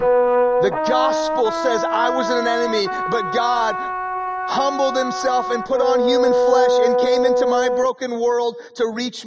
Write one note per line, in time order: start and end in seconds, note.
0.00 0.71 B3
0.72 1.44 D#4
1.44 2.84 E4
2.84 5.70 F#4
5.72 7.86 B3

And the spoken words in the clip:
The gospel says I was an enemy, but God humbled himself and put on human flesh and came into my broken world to reach